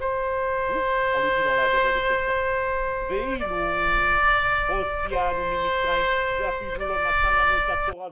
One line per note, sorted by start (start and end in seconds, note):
0.00 3.39 C5
3.39 5.09 D5
5.10 6.79 C5
6.79 7.92 D5